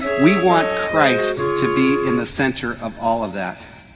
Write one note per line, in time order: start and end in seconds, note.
0.00 0.45 C#4
0.00 0.46 G#4
0.00 0.91 C#5
0.00 0.44 E5
0.45 0.90 F#3
0.45 0.91 A4
0.45 1.36 D#5
0.91 1.35 G#3
0.91 1.14 G#4
0.91 1.36 C5
1.15 1.36 F#4
1.36 2.26 C#3
1.36 2.25 F4
1.36 2.25 G#4
1.36 2.25 C#5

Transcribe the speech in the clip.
We want Christ to be in the center of all of that